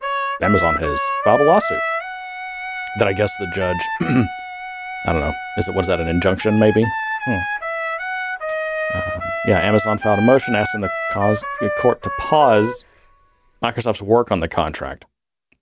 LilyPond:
\new Staff \with { instrumentName = "trumpet" } { \time 4/4 \tempo 4 = 150 cis''4 e''4 cis''4 d''4 | e''4 fis''2.~ | fis''4 a''4 fis''2~ | fis''1 |
gis''4 a''4 gis''4 e''4 | fis''4 dis''2 e''4~ | e''4 g''4 fis''4 e''4 | d''8 cis''8 d''4 cis''4 b'4 | }